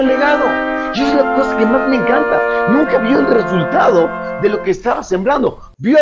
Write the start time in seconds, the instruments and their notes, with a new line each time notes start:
0.00 bassoon C4, clarinet D#4, oboe G4, flute D#5
0.95 bassoon A3, clarinet C4, oboe F4, flute F5
1.43 flute D#5
1.89 clarinet A#3, bassoon A#3, flute D5
2.82 bassoon F3, clarinet A3, flute C5